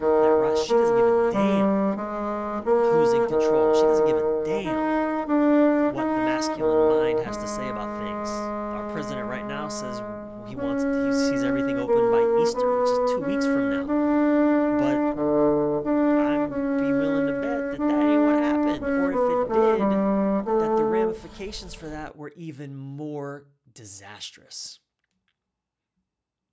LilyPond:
\new Staff \with { instrumentName = "bassoon" } { \time 4/4 \tempo 4 = 91 dis4 ais4 g4 gis4 | ais4 dis2 dis'4 | d'4 dis'4 dis4 gis4~ | gis1 |
cis'2 ais4 b4 | cis'4 d'2 d4 | d'4 cis'2 d'4~ | d'8 cis'8 b8 a8 g4 a4 | }